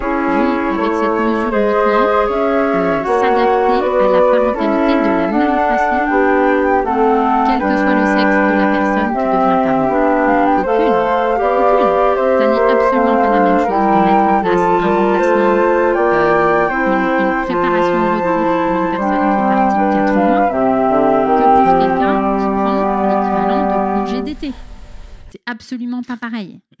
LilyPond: <<
  \new Staff \with { instrumentName = "flute" } { \time 4/4 \tempo 4 = 79 cis''2 dis''4 e''4 | fis''4 d''4 e''4 fis''4 | g''4 fis''4 g''2 | e''4. f''16 g''16 f''2 |
e''4 f''4 g''4 a''4~ | a''4 g''2 a''4~ | a''4 g''4. f''8 e''4 | g''4 d''2. | }
  \new Staff \with { instrumentName = "flute" } { \time 4/4 gis'4 cis''4 c''4 cis''4~ | cis''4 b'4 a'2 | g'4 a'4 b'2 | g'2 c''4 d''4 |
c''2 ais'4 a'8 ais'8 | c''4 d''4 c''2~ | c''2 b'4 g'4~ | g'1 | }
  \new Staff \with { instrumentName = "clarinet" } { \time 4/4 e'2 gis'2 | fis'2 e'4 d'4~ | d'4 c'4 d'2 | c'4 d'4 a'4 g'4~ |
g'4 c'8 d'8 e'4 f'4~ | f'2 e'4 f'4 | e'4 d'8 c'8 d'4 c'4~ | c'2 b2 | }
  \new Staff \with { instrumentName = "bassoon" } { \time 4/4 cis'4 a4 gis4 cis'4 | ais4 b4 cis'4 d'4 | b4 a4 g2 | c'4 b4 a4 b4 |
c'8 ais8 a4 g4 f8 g8 | a4 ais4 c'4 f4~ | f4 g2 c8 d8 | dis8 f8 g2. | }
>>